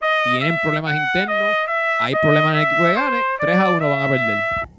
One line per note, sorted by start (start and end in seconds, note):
0.01 0.40 D#5
0.40 0.82 E5
0.85 1.27 F#5
1.27 1.67 D#5
1.67 2.09 E5
2.12 2.53 D#5
2.53 2.95 E5
2.96 3.38 C5
3.38 3.80 D5
3.80 4.64 E5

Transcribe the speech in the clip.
tienen problemas internos, hay problemas en el equipo de Gales. 3 a 1 van a perder.